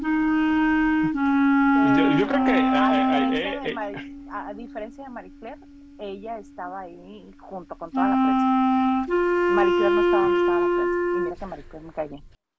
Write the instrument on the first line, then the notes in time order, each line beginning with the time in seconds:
clarinet
0.00 D#4
1.13 C#4
2.28 C4
3.41 C#4
7.92 C4
9.07 F4